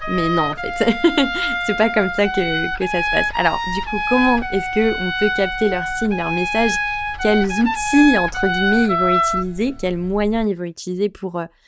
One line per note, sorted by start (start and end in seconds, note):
0.00 0.56 D#5
0.56 2.22 F5
2.22 2.78 F#5
2.80 3.33 G#5
3.33 3.86 A#5
3.86 4.41 G#5
4.41 6.08 F#5
6.10 7.18 G#5
7.18 7.46 F#5
7.49 7.63 G#5
7.65 7.75 A5
7.75 8.31 G#5
8.33 8.88 F#5
8.88 9.44 E5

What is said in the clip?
Mais non en fait, c'est pas comme ça que, ça se passe. Alors du coup, comment est-ce que on peut capter leurs signes, leurs messages Quels outils entre guillemets ils vont utiliser Quels moyens ils vont utiliser pour, euh,